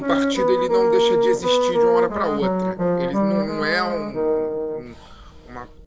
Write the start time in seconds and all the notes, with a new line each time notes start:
0.00 C#4
0.34 B3
0.67 A#3
1.41 B3
1.72 A#3
2.08 G#3
2.39 F#3
2.78 F3
3.12 G3
3.46 G#3
4.12 D#3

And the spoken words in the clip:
partido ele não deixa de existir de uma hora para outra. Ele não, não é um, um, uma.